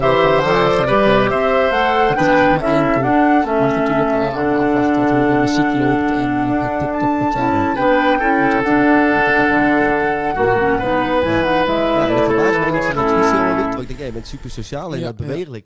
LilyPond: <<
  \new Staff \with { instrumentName = "flute" } { \time 4/4 \tempo 4 = 139 e''4 d''2 e''4 | fis''4 g''4 e''4 fis''4 | e''2 fis''2~ | fis''1 |
a''2 g''2 | fis''1~ | fis''2 gis''8 fis''8 e''4 | d''8 cis''8 b'8 cis''8 a'2 | }
  \new Staff \with { instrumentName = "oboe" } { \time 4/4 c''2 b'4 c''4~ | c''4 b'4 a'2~ | a'1~ | a'1~ |
a'2 b'4 a'4~ | a'1 | fis'4 b'2.~ | b'8 a'4 gis'8 e'2 | }
  \new Staff \with { instrumentName = "clarinet" } { \time 4/4 g'4 a'4 g'2 | a'4 d'4 e'4 d'4 | cis'2 d'2~ | d'1~ |
d'4 e'4 d'4 e'4 | d'1 | fis'8 cis'8 dis'4 e'8 dis'8 e'4~ | e'2 cis'2 | }
  \new Staff \with { instrumentName = "bassoon" } { \time 4/4 e4 f4 g4 c'4 | a4 b4 cis'4 d'4 | a2 d2~ | d2. d'4~ |
d'4 cis'4 b4 cis'4 | d'2 d2 | ais4 b4 e4 gis4 | a4 e4 a,2 | }
>>